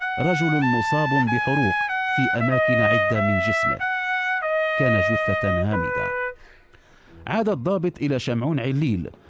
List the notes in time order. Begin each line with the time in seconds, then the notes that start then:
0.00 F#5
0.61 A5
1.26 G#5
1.89 F#5
2.40 E5
2.50 D#5
3.14 E5
3.79 F#5
4.41 D#5
5.71 B4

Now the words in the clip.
رجل مصاب بحروق في أماكن عدة من جسمه. كان جثة هامدة. عاد الضابط إلى شمعون عليل